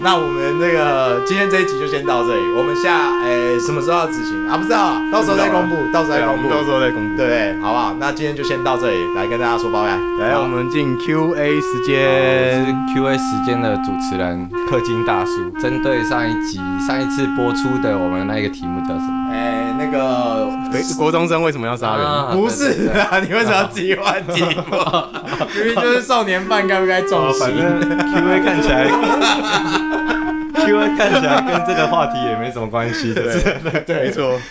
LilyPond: \new Staff \with { instrumentName = "clarinet" } { \time 4/4 \tempo 4 = 59 f'4 g'4 f'2 | dis'1~ | dis'16 f'2. fis'8.~ | fis'16 c'2 f'4 dis'8.~ |
dis'16 cis'2 c'4.~ c'16~ | c'4 f'2.~ | f'2 fis'8 g'8 d'4~ | d'4 dis'4 d'8 c'8 ais4 | }